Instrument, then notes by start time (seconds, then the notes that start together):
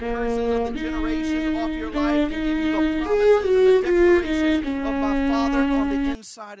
viola
0.00 A#3
0.75 D#4
1.93 D4
2.30 D#4
3.06 G#4
3.43 F#4
3.85 F4
4.23 D#4
4.63 C#4